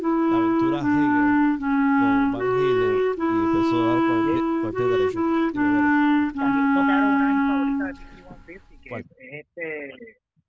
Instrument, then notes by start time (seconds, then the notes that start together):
clarinet
0.00 E4
0.79 D4
1.58 C#4
2.36 F#4
3.17 E4
4.72 F#4
5.12 E4
5.52 D4
6.34 C#4